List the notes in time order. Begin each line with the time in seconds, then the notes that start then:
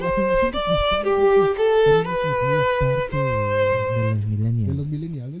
0.00 C5
0.53 D5
1.03 G4
1.57 A4
2.05 B4
3.11 C5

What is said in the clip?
la generación de cristal yo creo que también es como que muy aparte de, de los millennials. de los millennials.